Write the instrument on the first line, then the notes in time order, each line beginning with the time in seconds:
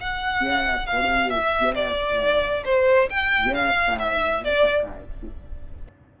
violin
0.00 F#5
0.86 F5
1.29 E5
1.74 D5
2.64 C5
3.09 G5
3.54 F5
3.99 E5
4.44 D5